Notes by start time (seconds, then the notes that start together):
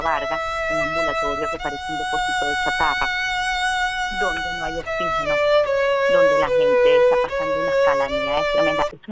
0.00 E5
1.58 F#5
4.85 E5
5.25 D5
5.65 C#5
6.46 B4
7.29 C#5
8.08 D5